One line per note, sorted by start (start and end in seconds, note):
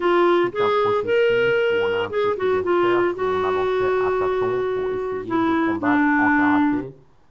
0.00 0.51 F4
0.52 1.04 G#4
1.04 2.09 A#4
2.10 2.36 G#4
2.37 2.63 F#4
2.63 3.15 F4
3.15 5.25 F#4
5.27 5.79 E4
5.79 6.84 D4